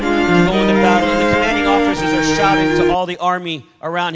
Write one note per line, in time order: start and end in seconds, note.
0.00 0.25 G#3
0.00 0.49 D4
0.00 0.51 F4
0.00 0.50 F5
0.28 0.49 F3
0.49 0.98 G3
0.49 1.49 D#4
0.49 0.98 A#4
0.49 0.75 D#5
0.75 1.95 F5
0.98 1.47 G#3
0.98 1.47 C5
1.47 1.96 A#3
1.47 1.97 D4
1.47 2.95 A#4
1.95 2.95 D#3
1.95 2.69 D#4
1.95 2.93 G5
2.69 2.93 F4